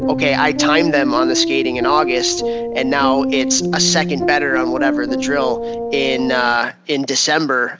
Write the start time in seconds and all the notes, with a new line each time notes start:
0.00 C4
0.56 D4
1.14 E4
1.79 F4
2.39 A#3
2.99 C4
3.59 F3
4.19 F4
4.49 E4
4.76 D4
5.07 C4
5.35 A#3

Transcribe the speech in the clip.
okay i timed them on the skating in august and now it's a second better on whatever the drill in uh, in December.